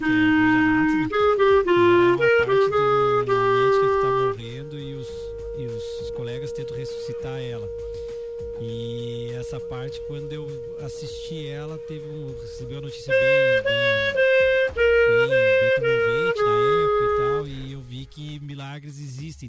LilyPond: \new Staff \with { instrumentName = "clarinet" } { \time 4/4 \tempo 4 = 110 dis'2 gis'8 g'8 f'4 | ais'8 g'8 gis'4 g'2 | ais'1~ | ais'1~ |
ais'1~ | ais'1 | c''4 cis''4 c''4 ais'4 | c''4 ais'4 gis'2 | }